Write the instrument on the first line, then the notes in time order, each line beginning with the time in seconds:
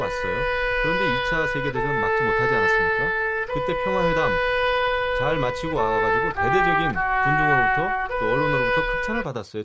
oboe
0.00 B4
1.74 A4
3.48 B4
5.76 A4
6.35 G4
6.94 F#4
8.09 B4